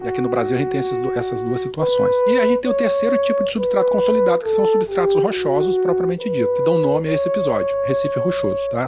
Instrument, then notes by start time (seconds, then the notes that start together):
horn
0.00 F#4
1.78 B4
2.63 C#5
3.56 B4
4.42 A4
4.87 G4
5.28 F#4
6.18 B4
7.05 C#5